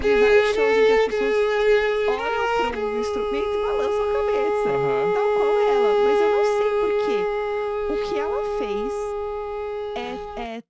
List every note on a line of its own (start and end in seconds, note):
0.02 0.54 G#4
0.54 1.09 A4
1.10 2.17 G#4
2.17 2.72 A#4
2.74 10.45 G#4